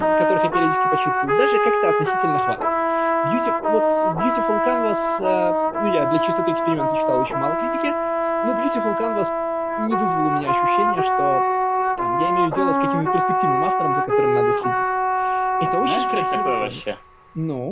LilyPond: \new Staff \with { instrumentName = "trombone" } { \time 4/4 \tempo 4 = 115 dis'4 fis'4. gis'4. | fis'4 e'2 dis'4 | e'2 dis'4 e'4~ | e'4 dis'4 e'2~ |
e'2. fis'4 | f'4 fis'2 f'4 | cis'4 fis'2 gis'4 | fis'1 | }